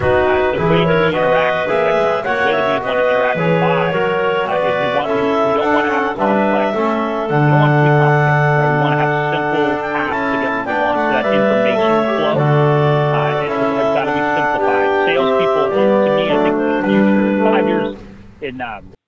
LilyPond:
<<
  \new Staff \with { instrumentName = "clarinet" } { \time 4/4 \tempo 4 = 107 b'4. cis''8 dis''4 e''4 | fis''8 e''8 dis''4 cis''2 | d''4 e''4 fis''4 e''4~ | e''4 fis''2.~ |
fis''4. g''8 a''4 g''8 fis''8 | e''2 d''2 | e''4 fis''4 g''4 e''4 | d''4. c''8 b'2 | }
  \new Staff \with { instrumentName = "clarinet" } { \time 4/4 fis'4 gis'8 ais'8 b'2 | cis''4 b'2 ais'4 | b'4 a'2 b'4 | a'1~ |
a'2. d''4~ | d''4 cis''4 a'2~ | a'2 g'2~ | g'4 d'2. | }
  \new Staff \with { instrumentName = "trombone" } { \time 4/4 dis'4 e'4 fis'4 gis'4 | fis'2 gis'4 fis'4~ | fis'4 e'4 d'8 cis'8 d'4 | cis'4 d'2.~ |
d'2 e'4 d'4 | b'4 a'8 g'8 fis'2 | e'4 d'2 c'4 | b4 a4 g4 a4 | }
  \new Staff \with { instrumentName = "double bass" } { \time 4/4 b4 e4 b4 ais8 gis8 | ais4 b4 e4 fis4 | b4 cis'4 d'4 g4 | a4 d2.~ |
d4 d'4 cis'4 b8 a8 | g4 a4 d2 | cis'4 d'4 b4 c'4 | g4 fis4 g2 | }
>>